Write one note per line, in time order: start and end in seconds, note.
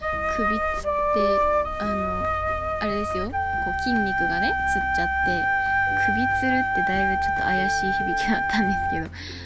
0.00 0.83 D#5
0.83 1.63 D5
1.63 3.27 D#5
3.32 9.04 G5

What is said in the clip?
首つってあのあれですよこう筋肉がねつっちゃって首つるってだいぶちょっと怪しい響きだったんですけど